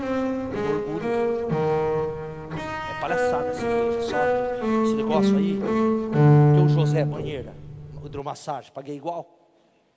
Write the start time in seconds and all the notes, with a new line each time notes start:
0.00 C4
0.54 G#3
1.01 A#3
1.50 D#3
2.56 D#4
3.06 B3
3.58 A#3
4.11 B3
4.61 A3
5.10 G3
5.66 A3
6.13 D3